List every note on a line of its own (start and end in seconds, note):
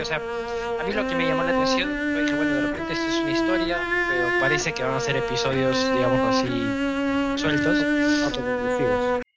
0.00 0.92 A#3
0.92 1.82 C4
1.82 2.74 D4
2.77 3.69 E4
3.69 4.60 F4
4.60 5.52 A#3
5.53 6.46 C4
6.47 7.38 C#4
7.38 8.30 D4
8.30 9.22 B3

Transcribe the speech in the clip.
O sea, a mí lo que me llamó la atención fue, dije, bueno, de repente esta es una historia, pero parece que van a ser episodios, digámoslo así, sueltos. Autoconclusivos.